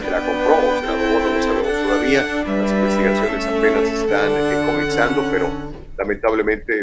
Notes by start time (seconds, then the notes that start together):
0.00 B3 D4 B4 G5
0.82 C4 E4 A4
1.63 D4 F#5
2.46 G3 B4 E5
3.26 A3 C#4 A4
4.06 D3 D4 F#5
4.87 C#4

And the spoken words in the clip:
que la compró o se la robó, no lo sabemos todavía. Las investigaciones apenas están eh, comenzando, pero lamentablemente